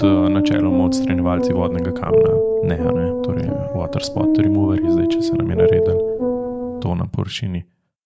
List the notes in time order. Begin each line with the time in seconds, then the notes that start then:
0.00 D4
0.69 C4
1.36 B3
2.08 A3
2.78 B3
3.47 C#4
4.14 D#4
4.82 E4
5.55 A3
6.19 B3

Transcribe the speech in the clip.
uh, načeloma odstranjevalci vodnega kamna, ne, ne, torej water spot removeri, zdaj če se nam je naredil to na površini.